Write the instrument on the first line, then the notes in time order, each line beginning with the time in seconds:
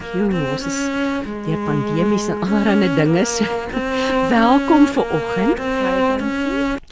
cello
0.00 A#3
0.31 C4
0.61 C#4
1.25 G#3
2.47 C#4
3.06 A#3
3.72 C4
4.33 C#4
4.95 A#3
5.57 C4
6.19 C#4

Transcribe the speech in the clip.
Jo, ons is deur pandemies en allerlei dinge. Welkom vir oggend. Baie dankie.